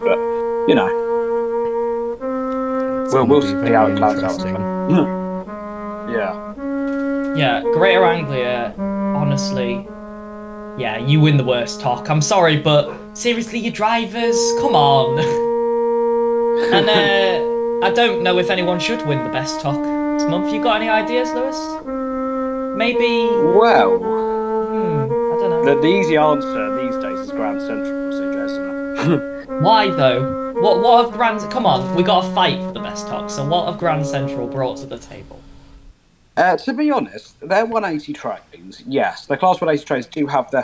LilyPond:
\new Staff \with { instrumentName = "bassoon" } { \time 4/4 \tempo 4 = 55 ais2 c'4 cis'4 | fis4 gis4 cis'4 ais8 gis8 | g4 gis2.~ | gis4 ais2.~ |
ais4 dis'4 d'4 dis'4 | c'4 ais4 a4 ais4 | c'4 cis'2 c'4 | ais8 gis8 fis4 gis4 cis4 | }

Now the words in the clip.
But you know, It's Well, we'll be see how it plans out. interesting. yeah. Yeah, Greater Anglia, honestly, yeah, you win the worst TOC. I'm sorry, but seriously, you drivers, come on. and uh, I don't know if anyone should win the best TOC this month. You got any ideas, Lewis? Maybe. Well, Hmm. I don't know. the, the easy answer these days is Grand Central, CJ, isn't it? Why though? What what have Grand? Come on, we got to fight for the best TOC. So what have Grand Central brought to the table? Uh, to be honest, their 180 trains, yes, the Class 180 trains do have their